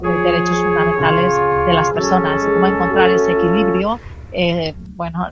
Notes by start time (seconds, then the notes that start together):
0.00 F3 G#4 C#5
0.99 C#3 F4
1.94 F#3 C#4 A4
2.39 G#3
2.87 A3 F#4
3.35 F4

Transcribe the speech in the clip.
eh, derechos fundamentales de las personas y cómo encontrar ese equilibrio, eh, bueno,